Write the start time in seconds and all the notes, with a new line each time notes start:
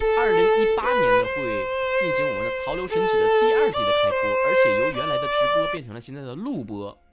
0.00 A4
0.83 B4
1.23 C5
2.90 A4
3.73 D5
4.10 C5
4.94 D5